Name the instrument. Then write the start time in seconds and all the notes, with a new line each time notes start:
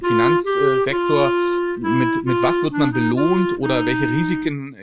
clarinet
0.01 F4
0.43 G4
0.89 F4
1.80 E4
2.23 F4
2.69 D4
2.91 D#4
3.14 F4
3.60 D#4